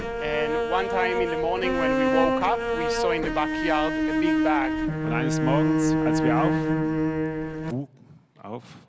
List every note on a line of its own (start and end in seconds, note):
0.00 1.62 A#3
1.62 2.41 C4
2.41 3.22 A#3
3.26 4.88 D#4
4.88 7.71 D#3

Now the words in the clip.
And one time in the morning when we woke up, we saw in the backyard a big bag. Und eines Morgens, als wir auf, auf,